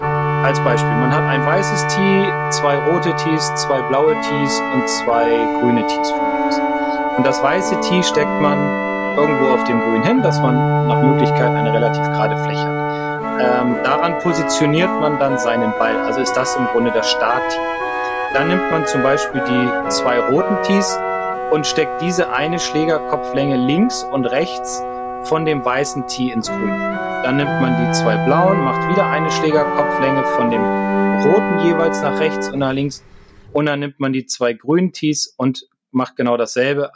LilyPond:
<<
  \new Staff \with { instrumentName = "trumpet" } { \time 4/4 \tempo 4 = 59 d''1 | e''4 fis''2. | e''2 fis''2~ | fis''4 e''2 fis''4~ |
fis''4 gis''2 fis''8 e''8 | dis''8 e''8 dis''2.~ | dis''2 e''8 fis''8 g''4 | c''4 d''4 b'2 | }
  \new Staff \with { instrumentName = "saxophone" } { \time 4/4 a'1~ | a'2. b'4~ | b'4 a'2.~ | a'2 gis'8 a'8 b'4~ |
b'2 e''8 dis''8 cis''8 b'8 | ais'4 b'2.~ | b'1 | g'4 a'4 g'2 | }
  \new Staff \with { instrumentName = "trombone" } { \time 4/4 fis'1 | cis'4 d'2.~ | d'4 cis'4 d'2~ | d'4 cis'8 d'8 e'8 cis'8 dis'8 e'8 |
fis'8 dis'8 e'8 fis'8 gis'4 cis'4 | fis'1~ | fis'2 e'2~ | e'4 d'2. | }
  \new Staff \with { instrumentName = "double bass" } { \time 4/4 d1 | a4 d'4 cis'4 b8 a8 | g4 a4 d2~ | d4 a8 b8 cis'8 a8 b8 cis'8 |
dis'8 b8 e'8 dis'8 cis'8 b8 ais8 gis8 | fis4 b2.~ | b2 g8 fis8 e4~ | e4 fis4 g2 | }
>>